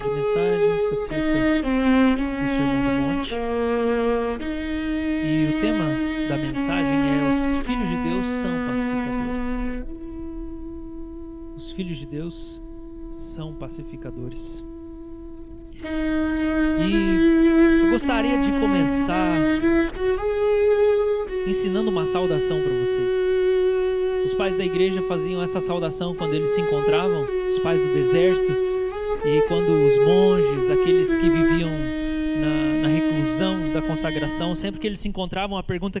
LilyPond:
\new Staff \with { instrumentName = "viola" } { \time 4/4 \tempo 4 = 55 gis'4 dis'8 c'8 cis'4 ais4 | dis'2 cis'4 b4~ | b4 e'2.~ | e'2~ e'8 dis'4 e'8~ |
e'8 cis'4 dis'8 e'16 fis'16 gis'4 fis'8~ | fis'1 | gis'4 fis'4. gis'16 a'16 gis'4 | fis'8 e'8 dis'2. | }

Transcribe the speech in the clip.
de mensagens acerca do Sermão do Monte. E o tema da mensagem é: Os filhos de Deus são pacificadores. Os filhos de Deus são pacificadores. E eu gostaria de começar ensinando uma saudação para vocês. Os pais da igreja faziam essa saudação quando eles se encontravam, os pais do deserto, e quando os monges, aqueles que viviam na, na reclusão da consagração, sempre que eles se encontravam, a pergunta